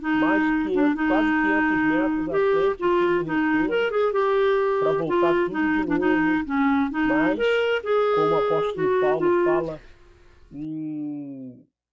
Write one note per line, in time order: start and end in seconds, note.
0.00 0.69 D#4
0.73 0.95 D4
0.95 2.30 D#4
2.30 2.75 G4
2.79 3.24 F4
3.24 3.68 D#4
3.68 3.91 A#4
3.91 4.12 G#4
4.12 5.04 G4
5.07 5.50 F4
5.50 5.84 D#4
5.86 5.98 D4
5.98 6.44 D#4
6.45 6.90 C#4
6.90 7.36 D#4
7.36 7.82 A#4
7.83 8.74 G#4
8.74 9.17 F#4
9.17 9.63 F4